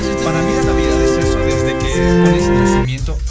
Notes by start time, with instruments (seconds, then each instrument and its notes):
0.00 cello C3, viola E4, violin G4 C5
1.90 cello F3, viola F4, violin A4
2.36 cello G3, violin A#4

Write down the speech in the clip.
para mí la Navidad es eso desde que pones el nacimiento.